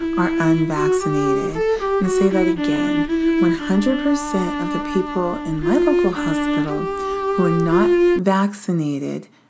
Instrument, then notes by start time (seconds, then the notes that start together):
viola
0.00 E4
0.76 F#4
1.00 G4
1.54 A4
1.79 G4
2.04 F#4
2.31 E4
2.56 D4
3.08 E4
3.58 D4
5.61 F4
6.15 D4
6.68 G4
7.70 F4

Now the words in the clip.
are unvaccinated. To say that again 100% of the people in my local hospital who are not vaccinated